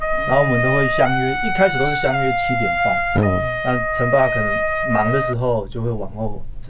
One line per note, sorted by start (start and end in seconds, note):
0.00 1.05 D#5
1.05 2.11 F#5
2.11 3.18 F5
3.21 5.33 D#5